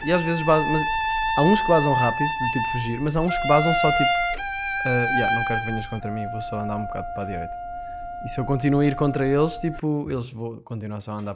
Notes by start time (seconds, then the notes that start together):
0.00 A5
3.27 F5
4.37 G5
6.00 F5